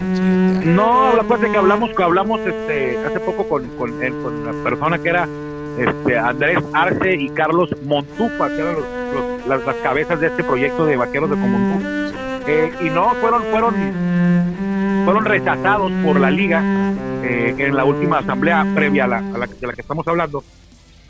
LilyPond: \new Staff \with { instrumentName = "cello" } { \time 4/4 \tempo 4 = 99 fis4 b8 a8 gis4 a4~ | a2 d2~ | d1~ | d4. d'4 b4 ais8~ |
ais8 b2 g4 d'8 | c'8 b8 c'8 b8 a8 g8 f4 | g4 c4 fis4 g4 | c4 d4 g2 | }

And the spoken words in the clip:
siguiente año. No, acuérdate que hablamos que hablamos este hace poco con, con, con una persona que era este Andrés Arce y Carlos Montufa, que eran los, las, las, cabezas de este proyecto de Vaqueros de Comondú. Eh, y no, fueron, fueron, fueron rechazados por la liga ah. eh, en la última asamblea previa a la, a la, de la que estamos hablando,